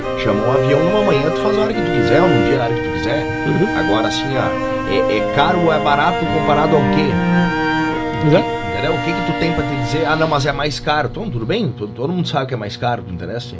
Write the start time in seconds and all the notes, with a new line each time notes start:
0.00 C4 G4 C5 D#5
0.89 G#4
1.27 G4
1.72 D4 F4 A#4 F5
2.59 D#4 G5
4.29 C4 C5
5.17 G#3 F5
5.98 A#3 A#4
6.22 G#3 D4
6.66 G3
7.07 F3 D#4 G5
7.49 D#3
7.94 A#3 F5
8.80 D4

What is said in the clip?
Chama um avião numa manhã, tu faz a hora que tu quiser, ou num dia a hora que tu quiser. Uhum. Agora, assim, ó, é, é caro ou é barato comparado ao quê? Pois é. Entendeu? O que que tu tem para te dizer? Ah, não, mas é mais caro. Então, tudo bem, todo, todo mundo sabe que é mais caro, tu entendeu?